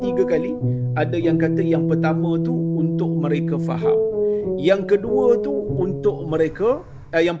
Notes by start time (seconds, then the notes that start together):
0.00 B3
0.61 B2
1.23 E3
3.80 A3
4.11 G#3
4.43 F#3
5.06 G#3
5.69 C#3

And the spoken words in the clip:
tiga kali, ada yang kata yang pertama tu untuk mereka faham. Yang kedua tu untuk mereka yang